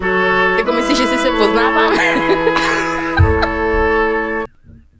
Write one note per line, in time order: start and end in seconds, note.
0.00 0.61 F#3
0.00 0.64 F#4
0.00 0.65 A4
0.00 0.66 C#5
0.62 1.26 G#3
0.62 4.45 E4
0.62 1.59 B4
0.62 1.27 E5
1.27 1.93 A3
1.27 1.91 C#5
1.59 1.89 A4
1.89 3.21 E3
1.89 3.17 G#4
1.89 3.18 B4
3.17 4.45 A3
3.17 4.45 A4
3.17 4.45 C#5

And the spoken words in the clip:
Jako myslíš, že si se poznáváme?